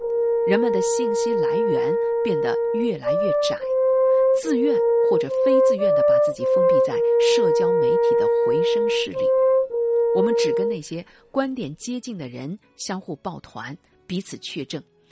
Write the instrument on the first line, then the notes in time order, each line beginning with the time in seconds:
horn
0.00 A#4
3.03 D5
3.60 C5
4.43 A#4
5.28 C5
5.78 D5
6.38 C5
6.89 A#4
9.13 C5
9.70 A#4